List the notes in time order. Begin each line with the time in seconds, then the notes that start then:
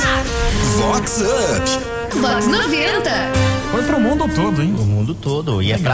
0.00 C4
0.25 A#3
0.52 G#3
1.06 A#3
1.56 C4
1.82 A#3
2.11 G#3
2.61 A#3
3.08 C4
3.64 D4
4.15 D#4